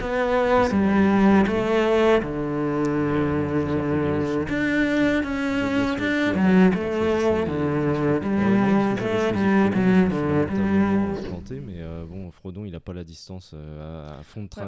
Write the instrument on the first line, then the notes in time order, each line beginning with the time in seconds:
cello
0.00 B3
0.70 G3
1.47 A3
2.22 D3
4.48 D4
5.23 C#4
5.98 D4
6.35 F#3
6.74 A3
7.47 D3
8.22 G3
8.99 A3
9.34 G3
9.74 F#3
10.10 D3
10.48 G3